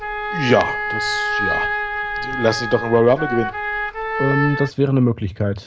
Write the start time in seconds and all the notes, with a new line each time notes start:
0.00 G#4
3.16 F#4
3.52 G#4
3.94 A4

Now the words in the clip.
Ja, das, ja. Lass ihn doch einen Royal Rumble gewinnen. Ähm, das wäre eine Möglichkeit.